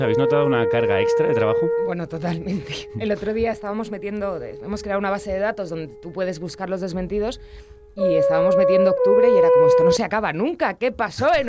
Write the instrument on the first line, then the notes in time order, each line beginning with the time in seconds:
horn
0.00 A#4
1.96 G#4
7.98 C#5
8.97 B4